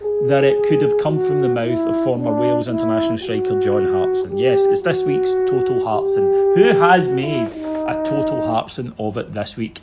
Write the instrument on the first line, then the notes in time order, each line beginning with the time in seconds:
horn
0.00 G#4
1.06 F#4
1.60 E4
2.14 D4
2.65 E4
3.20 F#4
4.28 G4
4.80 F#4
5.90 G4
6.95 F#4
7.22 E4
7.50 D#4